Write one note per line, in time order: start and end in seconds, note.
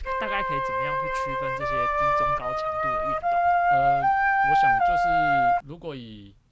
0.04 1.59 C5
1.59 2.39 D5
2.40 3.20 D#5
3.22 4.01 F5
4.01 4.79 G5
4.79 5.59 F5